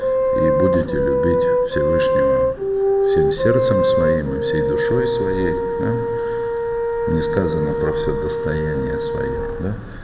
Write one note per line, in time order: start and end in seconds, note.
0.00 0.85 C5
0.85 1.69 B4
1.69 2.54 C5
2.57 3.36 G4
3.36 4.21 C5
4.24 9.72 A#4